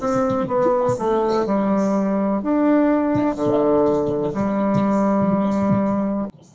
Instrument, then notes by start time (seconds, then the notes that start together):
bassoon
0.00 C4
0.47 B3
0.98 A3
1.46 G3
2.42 D4
3.35 D3
4.33 G3